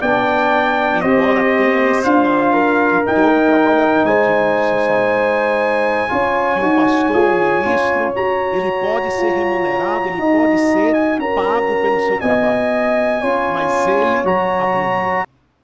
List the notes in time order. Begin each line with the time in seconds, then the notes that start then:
0.00 B3 D4 D5 G5
1.00 C4 G4 C5 D#5
2.03 D4 F4 F5
2.53 A#4
3.05 D#4 G5
4.03 G#3 C5 G#5
6.08 C#4 F4 C#5
6.61 D#4 F#4
7.12 F4 G#4
7.63 C#4 F4
8.14 F#4 A#5
9.17 F4
10.18 D#4 D#5
10.93 G#5
11.18 C#4 A#4 A#5
12.20 B3 D#5 G#5
13.21 C#4 F4 C#5
14.24 F#3 F#4 A#5